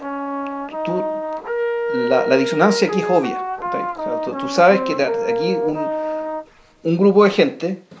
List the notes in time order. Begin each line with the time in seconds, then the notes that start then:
0.00 C#4
0.70 D#4
1.46 A#4
2.87 G#4
3.23 F#4
3.61 F4
3.96 D#4
4.31 C#4
4.67 C4
5.04 A#3
5.73 D#4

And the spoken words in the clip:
tú, la, la, disonancia aquí es obvia. Tú, sabes que aquí un, un, grupo de gente